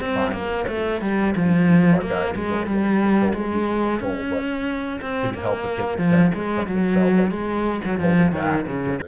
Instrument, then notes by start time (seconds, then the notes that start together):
cello
0.00 C4
0.31 A#3
0.67 A3
1.01 G3
1.36 F3
2.01 A#3
2.35 G#3
2.66 G3
3.33 G#3
4.00 C#4
5.01 C4
5.34 A#3
5.98 F3
6.34 G#3
6.66 F#3
7.30 G#3
7.84 F#3
7.98 F3
8.32 D#3
8.66 C#3